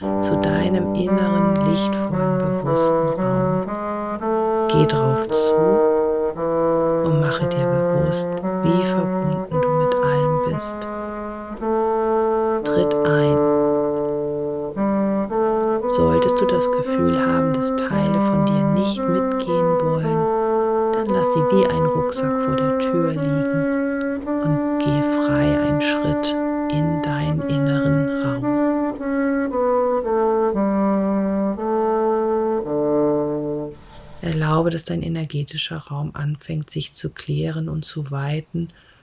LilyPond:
\new Staff \with { instrumentName = "bassoon" } { \time 4/4 \tempo 4 = 57 g,4 g4 fis8 e8 fis8 gis8 | a4 dis4 e4 f4 | fis4 b4 gis4 a4 | d2 g8 a8 b4 |
c'4 g4 c'8 b8 a4 | b4 c'4 cis'4 d'4~ | d'2 cis'4 d'8 cis'8 | b8 a8 g4 a4 d4 | }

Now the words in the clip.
zu deinem inneren, lichtvollen, bewussten Raum. Geh drauf zu und mache dir bewusst, wie verbunden du mit allem bist. Tritt ein. Solltest du das Gefühl haben, dass Teile von dir nicht mitgehen wollen, dann lass sie wie ein Rucksack vor der Tür liegen und geh frei einen Schritt in deinen inneren Raum. Erlaube, dass dein energetischer Raum anfängt sich zu klären und zu weiten